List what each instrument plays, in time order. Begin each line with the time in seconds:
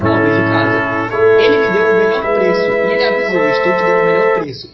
0.00 tuba A2, trombone C#4, horn E4, trumpet A4
1.09 tuba A3, trombone E4, horn A4, trumpet C#5
2.21 tuba G#3, horn B4, trumpet E5
3.30 tuba A3, trombone A4, horn C5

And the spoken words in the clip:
Móveis de casa. Ele me deu o melhor preço e ele avisou, eu estou te dando o melhor preço.